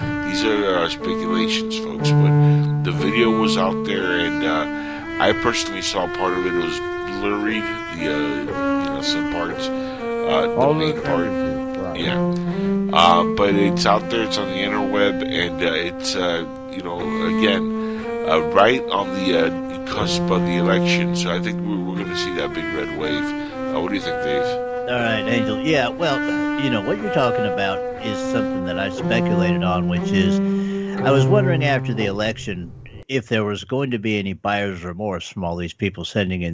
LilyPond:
\new Staff \with { instrumentName = "double bass" } { \time 4/4 \tempo 4 = 60 d'4 a4 d4 a4 | d'4 e'4 f'4. e'8 | d'8 cis'8 d'8 c'8 ais4 c'4 | f8 g8 a8 f8 c'2~ |
c'4 a4 ais4 c'4 | f2 f'8 e'8 d'8 c'8 | b4 c'4 d'4 b4 | c'4 f4 g4 c4 | }